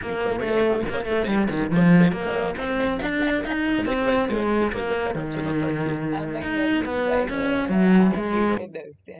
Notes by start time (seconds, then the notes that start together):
0.01 A#3
0.40 A3
0.88 A#3
1.05 A3
1.26 G3
1.50 D#3
1.70 F3
2.11 A#3
2.57 C4
3.01 D4
3.44 D#4
3.85 C4
4.29 G#3
4.72 A#3
5.14 D#3
6.41 D#4
6.84 B3
7.29 C#4
7.69 F#3
8.16 G#3